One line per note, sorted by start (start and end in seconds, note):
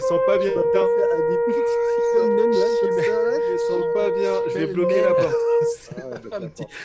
0.00 0.47 C5
0.47 4.78 A#4
4.80 5.29 C5
5.29 5.78 A#4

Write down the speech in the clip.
sens pas bien. Tu vas penser à des petites Chimel Nen là, comme Chimel- ça là. Je me sens pas bien. Je vais bloquer la porte. Ah, petit-